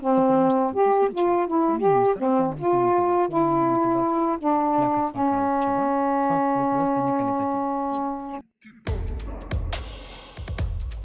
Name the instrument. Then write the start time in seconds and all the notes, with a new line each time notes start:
saxophone
0.00 C4
0.73 G4
1.11 F4
1.47 E4
1.78 G4
2.17 C4
2.57 F4
3.28 E4
4.38 D4
5.11 C#4